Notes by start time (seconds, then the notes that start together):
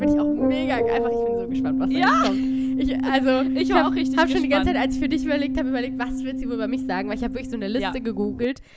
0.00 D4
0.39 C4
0.77 A#3
1.47 C4